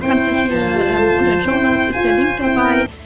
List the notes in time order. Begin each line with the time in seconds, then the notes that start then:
0.00 C4 E4 C5 G5
0.49 F3 F4 A5
0.73 G3
0.96 A3
1.19 F3
1.44 C4 E4 G5
1.92 F4 G#5
2.41 C4 E4 G5
2.63 A#4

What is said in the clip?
kannst dich hier ähm, unter den Show Notes ist der Link dabei.